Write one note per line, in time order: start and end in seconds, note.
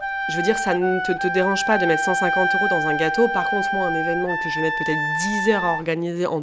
0.00 0.78 G5
0.80 1.17 F#5
1.17 4.26 G5
4.26 5.82 A5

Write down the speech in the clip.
je veux dire, ça ne te, dérange pas de mettre 150 euros dans un gâteau. Par contre, moi, un événement que je vais mettre peut-être 10 heures à organiser en